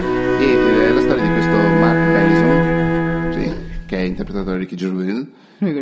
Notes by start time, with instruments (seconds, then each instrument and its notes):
0.00 cello B2 D#4, viola F#4, oboe B4
1.15 cello E3 B3, viola E4, oboe G#4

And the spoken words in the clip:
E eh, è la storia di questo Mark Bellison, sì, che è interpretato da Ricky Gervais,